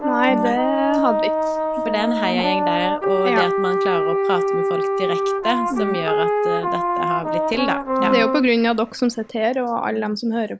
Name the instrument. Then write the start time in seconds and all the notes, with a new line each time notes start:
trombone
0.00 D4
0.55 D#4
2.42 D4
3.01 G4
5.42 F4
5.75 G4
6.06 G#4
6.62 F4
7.23 D#4
7.55 C#4
7.85 C4